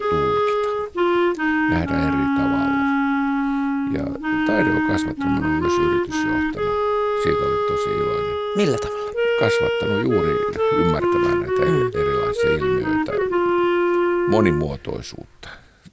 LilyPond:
\new Staff \with { instrumentName = "clarinet" } { \time 4/4 \tempo 4 = 131 gis'2 f'4 dis'4 | cis'1~ | cis'4~ cis'16 dis'2 cis'8 dis'16~ | dis'16 f'4 dis'4 gis'4.~ gis'16~ |
gis'1 | ais'2 gis'4 a'4 | f'4 fis'4 gis'4 ais'8 fis'8 | dis'8 gis'16 fis'16 f'2. | }